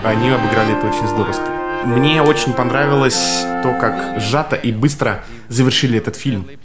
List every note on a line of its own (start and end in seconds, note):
0.00 0.62 C4
0.00 0.62 D#4
0.00 0.95 C5
0.00 0.34 A5
0.34 0.65 G5
0.62 1.24 D4
0.62 2.50 F4
0.62 1.26 A5
0.95 1.57 A#4
1.26 1.87 D#4
1.26 3.11 G5
1.57 1.86 C5
1.86 2.49 A#3
1.86 2.47 D5
2.47 3.11 C4
2.47 3.12 E4
2.47 2.78 C5
2.79 3.10 A#4
3.10 4.35 F3
3.10 4.35 C4
3.10 4.34 A4
3.10 4.35 F5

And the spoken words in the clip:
Они обыграли это очень здорово. Мне очень понравилось то, как сжато и быстро завершили этот фильм.